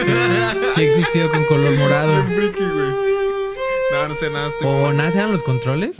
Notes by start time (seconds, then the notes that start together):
0.00 F4
0.52 G4
0.77 A4
1.01 A#4
1.77 C5
2.00 A#4
2.27 G#4
2.54 G4
3.56 C5
4.08 A#4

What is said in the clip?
güey. Sí existió con color morado. Bien friki, güey. No, no sé nada. Estoy ¿O nada eran los controles?